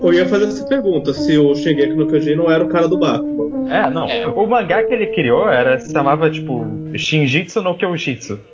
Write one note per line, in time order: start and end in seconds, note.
0.00 0.56 C4
0.56 1.15 C#4
1.16 1.74 D4
1.74 2.91 D#4
2.91 3.50 D4
3.51 4.10 C4
4.10 4.69 A#3
4.70 5.26 A3
5.26 5.85 A#3
5.85 7.02 D#3